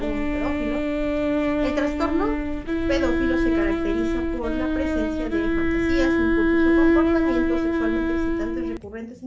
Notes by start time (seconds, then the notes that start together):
0.00 D4
2.66 E4
4.41 D#4
5.29 E4